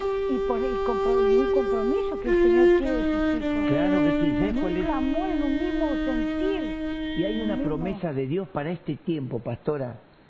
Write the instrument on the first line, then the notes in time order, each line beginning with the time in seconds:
viola
0.00 G4
2.26 F4
2.84 D#4
3.40 D4
4.54 D#4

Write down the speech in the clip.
y, poner, y, compro- y un compromiso que el Señor quiere de sus hijos. Claro que sí, ¿sabes en un es? clamor, en un mismo sentir. Y hay una mismo- promesa de Dios para este tiempo, pastora.